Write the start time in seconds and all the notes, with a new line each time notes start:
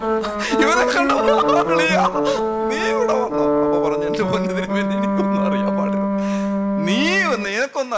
0.00 A3
0.21 G#3
0.49 A3
0.71 B3
0.92 C#4
1.17 A3
1.40 D3
1.64 E3
1.87 F#3
2.12 D3
2.33 A3
3.29 D3
4.20 F#3
4.66 G3